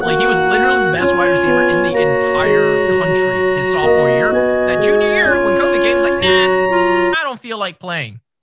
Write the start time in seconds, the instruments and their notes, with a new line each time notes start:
0.00 tuba A#3, clarinet F#4 F#5
0.06 horn A#4
0.95 tuba C#4, clarinet F4 G#5, horn C#5
1.45 tuba B3
1.92 tuba A#3, clarinet F#4 A#5
2.42 tuba G#3
2.85 tuba F#3
3.81 tuba A#3, horn D#5
4.30 tuba B3, clarinet G#5
4.77 tuba G#3
5.23 tuba C#4, clarinet F4, horn C#5
6.21 tuba F#3, clarinet F#4 A#5
6.69 clarinet F4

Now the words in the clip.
Like he was literally the best wide receiver in the entire country his sophomore year. That junior year, when COVID came, he's like, nah, I don't feel like playing.